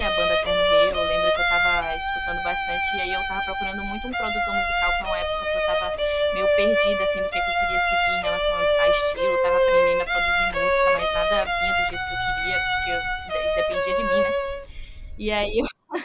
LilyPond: \new Staff \with { instrumentName = "violin" } { \time 4/4 \tempo 4 = 131 dis''4 d''4 dis''4 f''4 | g''1~ | g''4 f''2 dis''4~ | dis''4 d''2. |
f''2 d''2 | c''2 f''4 cis''4 | dis''4 f''4 fis''2~ | fis''4 dis''4 cis''2 | }